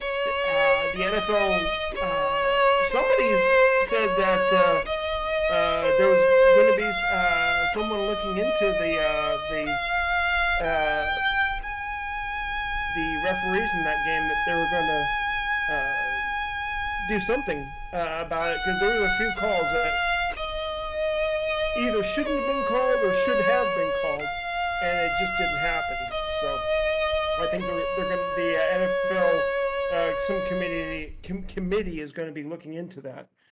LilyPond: \new Staff \with { instrumentName = "violin" } { \time 4/4 \tempo 4 = 62 cis''4 dis''4 cis''4 c''4 | cis''4 dis''4 c''4 f''4 | dis''2 f''4 g''4 | gis''1~ |
gis''2. fis''4 | f''4 dis''2 cis''4~ | cis''4 f''2 dis''4~ | dis''8 cis''2.~ cis''8 | }